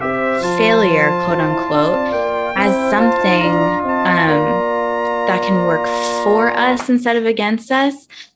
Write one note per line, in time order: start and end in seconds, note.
0.00 0.40 C4
0.00 0.42 G4
0.00 1.71 C5
0.00 0.42 E5
0.40 1.25 F3
0.40 2.55 F4
0.40 2.12 A5
1.30 1.48 F4
1.48 1.69 E4
1.71 1.91 D4
1.71 2.55 D5
1.91 2.11 C4
2.11 2.54 A#3
2.11 2.97 G5
2.55 2.98 C4
2.55 2.97 E4
2.55 3.40 C5
2.97 6.80 F4
2.97 3.19 F4
2.97 3.39 A5
3.19 3.41 D#4
3.39 3.83 D4
3.39 3.81 D5
3.39 3.81 A#5
3.81 4.24 C4
3.81 4.23 D#5
3.87 4.28 A5
4.24 6.79 A#3
4.24 6.80 D5
4.24 6.80 A#5